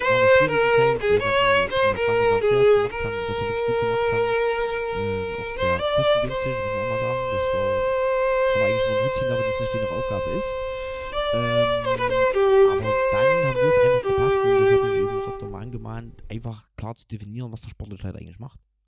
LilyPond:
\new Staff \with { instrumentName = "violin" } { \time 4/4 \tempo 4 = 124 c''4 ais'4 gis'8 cis''4 c''8 | ais'4 gis'4 ais'2~ | ais'2.~ ais'8 c''8 | d''4 c''2.~ |
c''1~ | c''2. d''4~ | d''8 c''16 b'16 c''8 g'4 c''4. | b'4 g'2. | }